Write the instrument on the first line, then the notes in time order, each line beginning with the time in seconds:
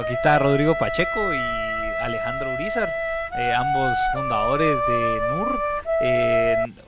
flute
0.00 E5
3.31 F#5
4.14 D5
5.84 E5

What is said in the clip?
aquí está Rodrigo Pacheco y Alejandro Urizar, eh, ambos fundadores de NUR. Eh,